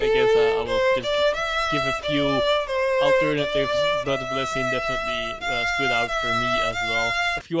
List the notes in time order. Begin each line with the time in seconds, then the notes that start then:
0.00 A4
0.66 C5
1.03 D5
1.34 E5
2.02 D5
2.67 C5
3.37 D5
4.05 E5
5.40 F5
6.08 E5
6.72 F5